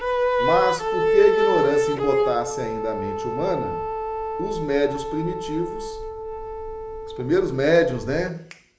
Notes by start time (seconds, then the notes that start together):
0.00 B4
0.79 A4
1.98 G#4
2.36 A4